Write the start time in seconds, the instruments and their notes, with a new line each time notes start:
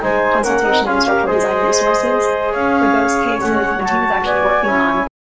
0.00 double bass G#3, trombone D#4, flute C5, clarinet G#5
0.42 double bass A#3, trombone C#4, flute A#4, clarinet F#5
0.63 double bass C4, trombone D#4
0.84 double bass C#4, trombone F4, flute G#4, clarinet F5
1.07 trombone G4, flute A#4
1.26 double bass G#3, trombone G#4, flute C5, clarinet D#5
2.51 double bass C#4, flute C#5, clarinet F5
3.40 double bass A3, trombone C#4, clarinet F#5
3.58 double bass G#3
3.79 double bass F#3, trombone F#4, clarinet A5
4.23 double bass B3, flute D5, clarinet G#5
4.62 double bass C#4, trombone E4, flute C#5